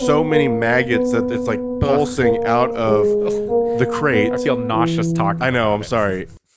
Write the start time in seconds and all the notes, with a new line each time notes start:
0.00 B3
0.29 A#3
0.90 B3
2.21 A#3
2.85 G#3
3.48 A#3
4.11 B3
4.72 E3